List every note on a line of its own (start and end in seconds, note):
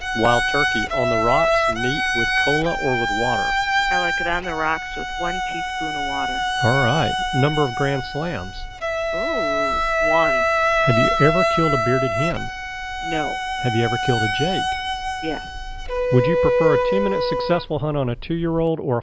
0.00 0.88 F#5
0.90 1.75 E5
1.75 2.63 F#5
2.65 4.41 G5
4.43 8.80 F#5
8.80 12.33 E5
12.35 15.88 F#5
15.88 17.64 B4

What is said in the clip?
Wild turkey, on the rocks, neat, with cola or with water? I like it on the rocks with one teaspoon of water. All right. Number of grand slams? Ooh, one. Have you ever killed a bearded hen? No. Have you ever killed a jake? Yes. Would you prefer a 10 minute successful hunt on a two year old or a